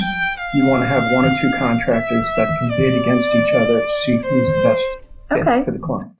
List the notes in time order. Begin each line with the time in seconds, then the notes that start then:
0.00 G5
0.37 F5
1.93 E5
2.69 D5
4.22 C5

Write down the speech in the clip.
mm-hmm. you want to have one or two contractors that can bid against each other to see who's the best okay. for the client.